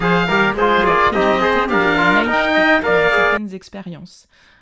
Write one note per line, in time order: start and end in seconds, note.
0.00 0.28 F3
0.00 0.28 G#4
0.00 0.27 C5
0.00 0.54 F5
0.27 0.53 G3
0.27 0.57 G4
0.27 0.55 A#4
0.53 0.81 G#3
0.53 1.13 G#4
0.53 0.85 C5
0.60 1.14 F4
0.85 1.12 A#3
0.85 1.11 D5
1.11 1.69 C4
1.11 1.40 D#4
1.11 1.42 G4
1.11 1.68 D#5
1.40 1.67 G#4
1.40 1.70 C5
1.67 2.24 D4
1.67 1.96 G4
1.67 2.52 A#4
1.67 2.25 F5
1.97 2.25 F4
2.24 2.81 D#4
2.24 2.82 D#4
2.31 2.82 G5
2.52 2.81 D#5
2.82 3.37 A#3
2.82 3.10 A#4
2.82 3.37 D5
2.82 3.37 F5
3.11 3.37 G#4